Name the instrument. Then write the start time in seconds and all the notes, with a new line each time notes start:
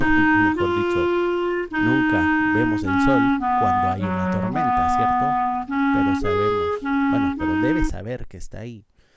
clarinet
0.00 D#4
0.55 F4
1.71 D#4
2.84 C#4
3.39 B3
3.97 F#3
4.52 B3
5.67 C#4
6.21 G#4
6.81 C#4
7.36 D#4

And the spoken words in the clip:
mejor dicho, nunca vemos el sol cuando hay una tormenta, ¿cierto? pero sabemos, bueno, pero debes saber que está ahí.